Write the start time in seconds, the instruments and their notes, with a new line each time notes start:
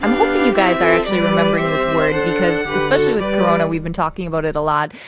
0.00 cello B3, viola D4, violin G4 F5
0.53 cello C4, viola E4, violin E5
0.78 viola F4, violin A4
1.03 cello G3, viola G4, violin B4 D5
1.56 cello C4, violin C5 E5
2.10 cello D4, viola A4, violin F#5
2.64 cello D3, viola G4, violin B4
2.92 viola F#4, violin A4
3.17 cello G3, viola G4, violin B4 D5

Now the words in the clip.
I'm hoping you guys are actually remembering this word because especially with Corona, we've been talking about it a lot.